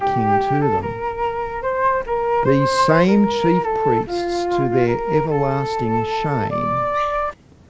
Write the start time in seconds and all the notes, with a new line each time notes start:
0.00 G4
0.61 A4
0.82 A#4
1.62 C5
2.06 A#4
2.44 C5
3.07 A#4
3.63 A4
4.07 F4
4.87 A#4
5.30 A4
6.49 D5